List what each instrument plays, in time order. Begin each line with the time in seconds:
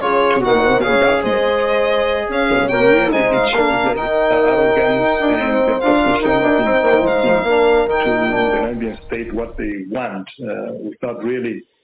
0.00 bassoon C#3, trombone F4, horn G#4, violin C#5
0.41 bassoon D#3, trombone F#4, horn A#4, violin F#5
0.62 horn C5
0.80 bassoon C#3, trombone G#4, horn C#5, violin F5
1.22 bassoon G#3, horn C5, violin D#5
2.29 bassoon C#4, horn C#5, violin F5
2.68 bassoon A#3, trombone A#4, violin G5
3.10 bassoon G#3, trombone D#4, horn C5, violin G#5
3.32 violin F5
3.51 bassoon A#3, trombone D4, horn A#4
3.95 bassoon D#3, trombone D#4, violin G5
4.97 bassoon D#4
5.20 bassoon D4
5.39 bassoon C4, horn C5
5.80 bassoon D4, trombone F4, violin F5
6.03 horn A#4
6.20 bassoon D#4, trombone D#4, violin G5
6.42 bassoon D4
6.65 bassoon C4, horn C5
6.81 bassoon A#3
7.03 bassoon G#3, violin F5
7.25 bassoon F3
7.43 bassoon A#3, trombone D4, horn A#4
7.86 bassoon D#3, trombone D#4, violin G5
8.29 trombone D4